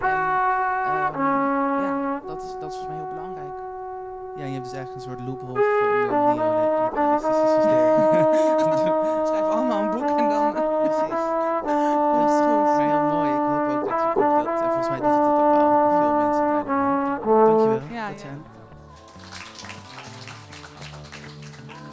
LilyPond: \new Staff \with { instrumentName = "trombone" } { \time 4/4 \tempo 4 = 108 fis'2 cis'2 | fis'1~ | fis'2 gis'4 d'8 dis'8~ | dis'8 d'8 dis'2.~ |
dis'2 d'4 dis'4 | e'4 d'2.~ | d'4 e'8 d'8 e'4 d'4~ | d'2 cis'4 a4 | }